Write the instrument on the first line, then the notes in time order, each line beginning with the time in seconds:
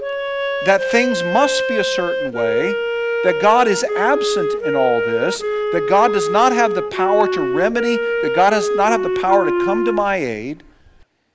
clarinet
0.00 C#5
0.76 C5
2.32 A#4
3.85 G#4
4.60 A#4
5.39 G#4
6.92 F#4
7.71 A#4
8.47 G#4
8.84 F#4
9.26 F4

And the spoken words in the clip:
that things must be a certain way, that God is absent in all this, that God does not have the power to remedy, that God does not have the power to come to my aid.